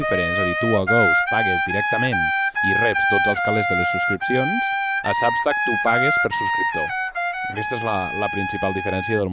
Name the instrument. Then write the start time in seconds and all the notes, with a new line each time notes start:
trumpet
0.00 D#5
0.86 F5
1.26 G5
1.67 G#5
2.11 G5
2.54 G#5
2.93 G5
3.35 F5
4.19 G5
5.03 A#5
5.49 G#5
5.86 F5
6.30 A#5
6.72 G#5
6.89 F#5
7.14 F5
7.33 F#5
7.55 G#5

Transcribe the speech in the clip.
diferent. És a dir, tu a Ghost pagues directament i reps tots els calés de les subscripcions, a Substack tu pagues per subscriptor. Aquesta és la, la principal diferència del